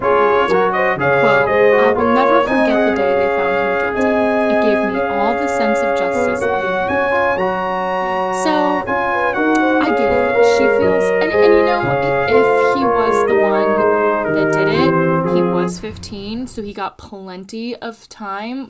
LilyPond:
<<
  \new Staff \with { instrumentName = "trumpet" } { \time 4/4 \tempo 4 = 122 cis''4. dis''8 f''4 dis''4 | cis''4 gis''8 fis''8 f''2 | gis''2 f''2~ | f''4 fis''4 gis''4 ais''4~ |
ais''2 gis''4 fis''4 | f''2 dis''2 | f''2 cis''4 dis''8 cis''8 | c''4 ais'4 c''4 gis'4 | }
  \new Staff \with { instrumentName = "horn" } { \time 4/4 gis'4 ais'8 c''8 cis''4 c''4 | cis''4 dis''4 cis''2 | dis''2 cis''2~ | cis''1~ |
cis''2~ cis''8 b'8 ais'8 c''8 | cis''2. c''4 | cis''4 c''4 ais'2~ | ais'8 gis'8 g'2 f'4 | }
  \new Staff \with { instrumentName = "trombone" } { \time 4/4 f'4 fis'4 gis'4. fis'8 | f'4 dis'8 gis'2~ gis'8~ | gis'1~ | gis'4 fis'4. f'8 fis'4~ |
fis'2 f'4 fis'4 | gis'4 ais'2 gis'4~ | gis'4 f'2 dis'4~ | dis'2 c'2 | }
  \new Staff \with { instrumentName = "tuba" } { \time 4/4 cis'4 fis4 cis4 gis4 | ais4 c'4 cis'2 | c'2 cis'2~ | cis'8 b8 ais8 fis8 cis'4 fis4~ |
fis2 cis'4 dis'4 | cis'8 b8 ais8 gis8 fis4 gis4 | cis4 a4 ais8 gis8 g4 | gis4 dis4 e4 f4 | }
>>